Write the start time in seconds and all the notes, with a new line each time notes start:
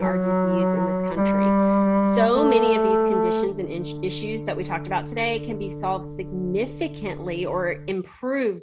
0.00 F#3
1.16 G3
2.33 A3
3.46 D3